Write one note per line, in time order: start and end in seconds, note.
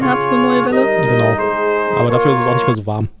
0.00 0.69 C#3
0.00 0.70 F4
0.00 0.69 G#4
0.00 0.70 C#5
0.69 1.39 G3
0.69 2.08 D#4
0.69 1.36 A#4
0.69 1.38 D#5
1.36 2.05 G#3
1.36 2.05 G#4
1.36 2.07 C5
2.05 2.74 A#3
2.05 2.75 F4
2.05 2.75 A#4
2.05 2.75 C#5